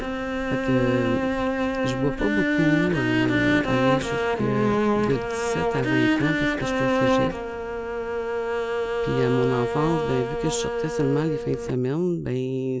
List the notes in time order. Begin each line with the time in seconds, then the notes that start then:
0.00 C4
2.18 D4
2.93 D#4
3.28 D4
3.64 C4
4.01 A#3
4.37 G#3
5.10 A#3
5.83 D#4
6.21 D4
6.61 C4
7.30 A#3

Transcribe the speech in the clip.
Fait que je bois pas beaucoup, euh, aller jusque de 17 à 20 ans parce que je suis au cégep. Puis à mon enfance, ben vu que je sortais seulement les fins de semaine, ben